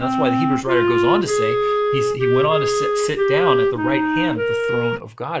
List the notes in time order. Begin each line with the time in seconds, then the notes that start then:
0.00 C4
0.66 F4
1.24 G#4
2.18 G4
2.48 G#4
3.15 G4
3.74 D#4
4.36 A#4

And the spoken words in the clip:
That's why the Hebrews writer goes on to say he's, he went on to sit, sit down at the right hand of the throne of God.